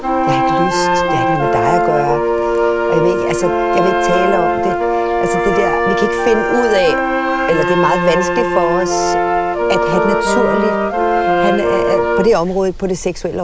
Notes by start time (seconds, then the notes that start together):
0.00 C4 E4 C5 G5
0.68 F3 F4 A5
1.04 E4 G5
1.38 A3 F4 F5
2.04 A#3 A#4 D5
3.39 A3 C5 F5
4.78 A#3 D5
6.16 G5
6.81 C4 E4 C5
7.50 F3 F4 A5
8.86 A4 F5
9.54 A#3 A#4 D5
9.88 A3
10.23 G3 G4 D#5
10.89 A3 F4 C5 F5
11.25 F3
11.60 A#3 D5
11.94 A#4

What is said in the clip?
jeg har ikke lyst, det har ikke noget med dig at gøre. Og jeg vil ikke, altså, jeg vil ikke tale om det. Altså det der, vi kan ikke finde ud af, eller det er meget vanskeligt for os, at have det naturligt han øh, øh, på det område, på det seksuelle